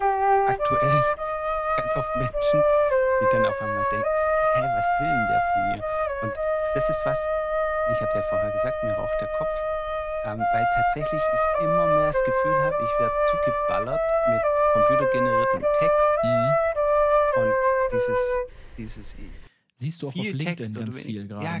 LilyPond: \new Staff \with { instrumentName = "flute" } { \time 4/4 \tempo 4 = 104 g'4 d''4 dis''2 | d''4 c''4 cis''4 dis''4 | f''2 dis''8 cis''8 dis''4~ | dis''1~ |
dis''2 f''4 dis''4 | d''4 c''4 d''2 | e''4 d''4 c''4 d''4 | e''4 d''4 c''4 b'4 | }